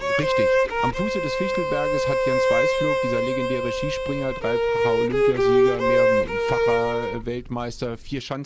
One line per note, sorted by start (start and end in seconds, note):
0.00 0.21 C#5
0.21 0.68 C5
0.69 0.93 A#4
0.93 4.40 C5
4.40 5.10 A#4
5.11 5.35 G#4
5.36 5.79 G4
5.79 6.25 C5
6.27 7.21 A#4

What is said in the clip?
Richtig. Am Fuße des Fichtelberges hat Jens Weißflug, dieser legendäre Skispringer, dreifacher Olympiasieger, mehrfacher äh, Weltmeister, vier